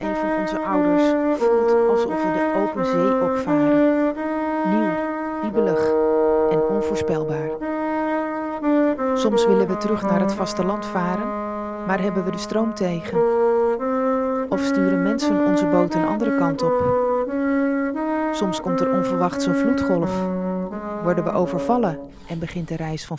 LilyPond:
\new Staff \with { instrumentName = "bassoon" } { \time 4/4 \tempo 4 = 87 dis'4 d'4 ais4 dis'4 | c'4 d'4 dis'2 | dis2. dis'4~ | dis'8 d'8 c'8 ais8 gis8 g8 gis4~ |
gis2. ais4 | c'4 cis'4 d'4 dis'8 cis'8 | b4 cis'4 dis'4 c'4 | cis'4 fis4 gis4 cis4 | }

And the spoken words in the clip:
een van onze ouders voelt alsof we de open zee opvaren. Nieuw, wiebelig en onvoorspelbaar. Soms willen we terug naar het vasteland varen, maar hebben we de stroom tegen. Of sturen mensen onze boot een andere kant op. Soms komt er onverwachts een vloedgolf, worden we overvallen en begint de reis van